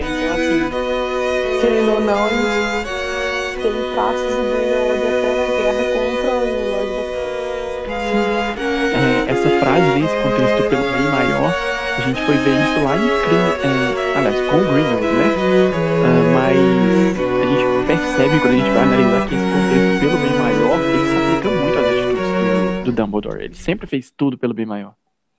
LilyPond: <<
  \new Staff \with { instrumentName = "violin" } { \time 4/4 \tempo 4 = 84 fis''4 dis''2 f''4 | fis''4 dis''2.~ | dis''2. f''4 | fis''4 f''4 dis''4 f''4 |
fis''4 gis''4 e''4 fis''8 e''8 | dis''4 e''8 dis''8 cis''2 | b'4 fis''4 e''4 fis''4~ | fis''4 e''4 d''4 cis''4 | }
  \new Staff \with { instrumentName = "violin" } { \time 4/4 b'1 | cis''4 b'2.~ | b'1 | ais'4 gis'8 ais'8 c''4 cis''4~ |
cis''4 dis''4 cis''2 | b'2. ais'4 | fis'4 b'2 ais'4 | b'4. ais'8 b'4 ais'4 | }
  \new Staff \with { instrumentName = "viola" } { \time 4/4 dis'8 e'8 fis'2 gis'4 | fis'1~ | fis'2. gis'4 | cis'8 dis'8 f'8 fis'8 gis'2 |
ais'4 dis'4 gis'4 fis'4~ | fis'4 e'8 fis'8 gis'4 fis'8 e'8 | d'2 cis'8 g'8 cis'4 | b4 e'4 fis'2 | }
  \new Staff \with { instrumentName = "cello" } { \time 4/4 b2 a4 gis4 | ais4 b2.~ | b2 ais4 gis4 | ais8 c'8 cis'4 gis4 cis'4 |
ais4 c'4 cis'8 b8 ais4 | b8 ais8 gis8 fis8 e4 fis4 | b,4 b4 g4 fis4 | d4 cis4 b,4 fis4 | }
>>